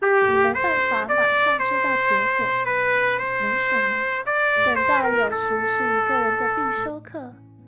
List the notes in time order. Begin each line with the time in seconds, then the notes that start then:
0.01 G4
0.53 C5
1.08 D5
1.59 C5
2.65 B4
3.18 C5
4.26 D5
4.75 C5
5.03 A#4
5.30 A4